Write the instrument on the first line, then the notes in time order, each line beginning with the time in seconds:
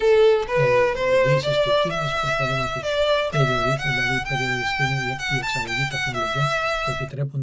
violin
0.00 A4
0.47 B4
0.94 C5
1.43 D5
1.90 E5
2.83 D5
3.32 E5
3.78 F#5
4.24 G5
5.18 F#5
5.42 A5
5.67 G5
5.90 F#5
6.13 E5